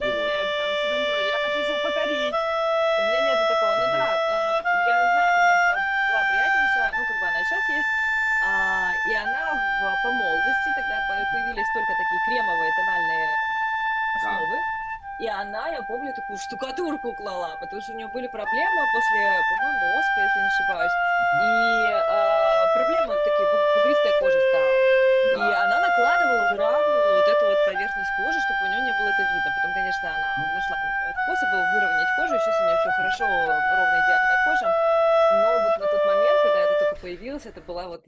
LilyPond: \new Staff \with { instrumentName = "clarinet" } { \time 4/4 \tempo 4 = 52 d''2 e''2 | f''4 g''4 a''2 | g''2 a''2~ | a''4 g''2. |
a''4 g''4 f''4 e''4 | d''4 c''4 f''4 d''4 | g''2. fis''4 | e''8 fis''16 g''16 fis''4 e''4 d''4 | }